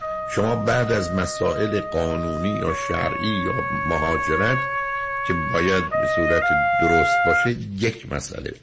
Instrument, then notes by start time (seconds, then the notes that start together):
trumpet
0.00 D#5
2.67 C#5
5.91 D#5
6.41 F5